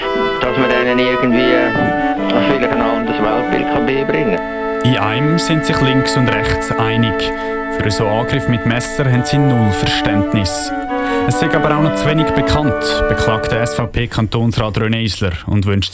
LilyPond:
<<
  \new Staff \with { instrumentName = "flute" } { \time 4/4 \tempo 4 = 138 e''2 dis''4 e''4 | fis''4 e''2 fis''4~ | fis''4 e''2.~ | e''1~ |
e''1~ | e''4 fis''2~ fis''8 e''8 | fis''2. e''4~ | e''4 d''2. | }
  \new Staff \with { instrumentName = "oboe" } { \time 4/4 b'4 c''4 b'4 a'4~ | a'4 b'4 a'2~ | a'1~ | a'1~ |
a'1~ | a'1~ | a'4 cis''4 fis'4 b'4 | a'8 e'8 fis'2. | }
  \new Staff \with { instrumentName = "viola" } { \time 4/4 g'4 fis'2 e'4 | d'8 cis'8 d'4 cis'4 d'4~ | d'4 cis'2.~ | cis'1~ |
cis'1~ | cis'4 d'2.~ | d'4 cis'4 d'2 | cis'4 a2. | }
  \new Staff \with { instrumentName = "bassoon" } { \time 4/4 e'4 a4 b4 cis'4 | d'4 g4 a4 d8 e8 | fis8 d8 a2.~ | a1~ |
a1~ | a4 d2 d'4~ | d'8 cis'8 b8 ais8 b8 a8 g4 | a4 d2. | }
>>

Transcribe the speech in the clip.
dass man denen irgendwie vielleicht ein anderes Weltbild kann beibringen In einem sind sich links und rechts einig. Für so Angriff mit Messer haben sie null Verständnis. Es ist aber auch noch zu wenig bekannt, beklagt der SVP-Kantonsrat René Isler und wünscht